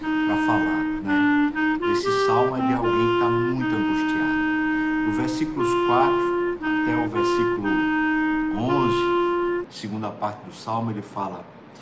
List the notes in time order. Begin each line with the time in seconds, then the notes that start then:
0.01 D#4
1.04 D4
1.52 D#4
1.79 F4
2.02 G4
2.54 C4
2.80 F4
3.57 D#4
5.56 F4
6.58 D#4
7.12 F4
7.60 D#4
8.66 F4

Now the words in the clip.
para falar, né? Esse salmo é de alguém que está muito angustiado. O versículos 4 até o versículo 11, segunda parte do salmo, ele fala: